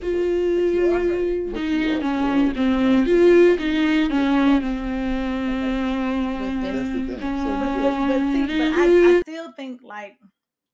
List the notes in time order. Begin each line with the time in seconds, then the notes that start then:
0.02 F4
1.55 D#4
2.01 C#4
2.56 C4
3.06 F4
3.58 D#4
4.10 C#4
4.61 C4
7.21 C#4
8.48 D#4
8.74 F4